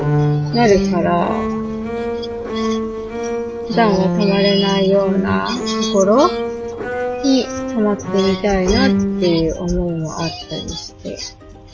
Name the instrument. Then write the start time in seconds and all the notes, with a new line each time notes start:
double bass
0.00 D3
0.61 G3
1.25 A3
1.84 A#3
2.48 A3
3.10 A#3
3.71 F3
4.94 G3
5.59 A3
6.17 A#3
6.83 B3
7.41 C4
8.04 F#3
8.69 G3